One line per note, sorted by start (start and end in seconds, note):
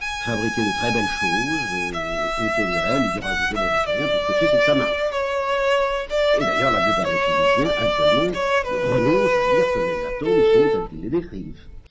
0.00 1.91 G#5
1.93 3.21 E5
3.21 3.53 F#5
3.55 3.86 E5
3.86 5.11 D5
5.11 6.07 C#5
6.09 6.40 D5
6.40 7.04 E5
7.04 7.65 C#5
7.65 8.29 D5
8.34 8.63 C#5
8.63 10.23 B4
10.23 10.87 A4